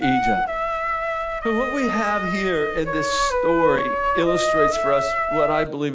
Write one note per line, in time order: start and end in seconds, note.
0.00 0.47 F#5
0.47 1.41 E5
1.41 2.82 D#5
2.85 3.30 C#5
3.30 3.76 B4
3.76 4.24 C#5
4.25 4.71 D#5
4.71 5.66 E5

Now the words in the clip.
Egypt. And what we have here in this story illustrates for us what I believe